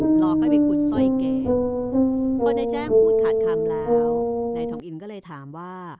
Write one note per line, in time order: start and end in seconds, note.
0.00 0.45 D#4
0.45 0.93 D4
0.95 1.43 C4
1.45 1.92 B3
1.92 2.39 C4
2.39 2.87 A#3
2.88 3.85 A3
3.85 4.80 A#3